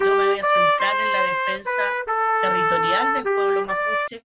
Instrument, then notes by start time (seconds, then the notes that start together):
trumpet
0.00 G4
0.42 D5
0.79 C5
1.65 B4
2.07 A4
3.24 G4
3.68 D5